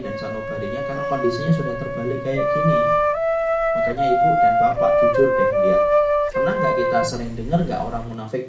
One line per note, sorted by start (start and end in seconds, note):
0.00 2.35 C#5
2.35 3.13 D5
3.13 3.92 E5
3.96 4.75 F5
4.75 5.14 D5
5.14 5.51 C5
5.51 6.30 D5
6.33 7.12 C5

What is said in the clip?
dan sanubarinya karena kondisinya sudah terbalik kayak gini. Makanya ibu dan bapak jujur deh melihat. Pernah nggak kita sering dengar nggak orang munafik